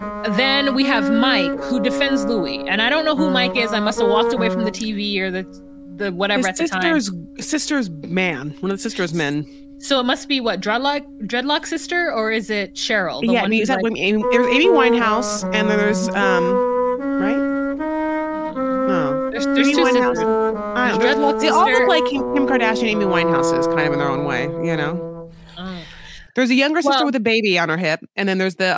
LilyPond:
\new Staff \with { instrumentName = "bassoon" } { \time 4/4 \tempo 4 = 76 gis4 cis'4 cis2 | fis8 gis8 ais8 fis8 cis'2~ | cis'1~ | cis'1~ |
cis'2 b8 ais8 gis8 fis8~ | fis8 b4 cis'4 dis'4 c'8~ | c'8 cis'8 b8 a8 gis8 a4 b8 | b,4 e2. | }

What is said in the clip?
then we have Mike who defends Louie. And I don't know who Mike is. I must have walked away from the TV or the the whatever His at the time. sister's sister's man, one of the sister's men. So it must be what dreadlock dreadlock sister or is it Cheryl? yeah, one mean, who's exactly. like- Amy, there's Amy Winehouse, and then there's um, right? Mm, No, There's, there's Amy Winehouse. sisters. I don't, there's- dreadlock they all look like Kim, Kim Kardashian, Amy Winehouses, kind of in their own way. You know, Oh. There's a younger sister Well- with a baby on her hip, and then there's the